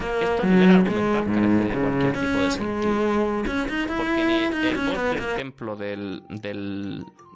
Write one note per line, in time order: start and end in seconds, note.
0.00 0.42 A#3
0.42 0.85 F#3
0.88 1.26 G#3
1.26 1.70 G#2
1.72 2.14 C#3
2.14 2.57 C#4
2.58 3.45 G#3
3.46 3.68 C#4
3.68 3.88 D#4
3.88 4.52 E4
4.52 4.74 D#4
4.75 4.95 C#4
4.95 5.16 B3
5.18 5.40 A#3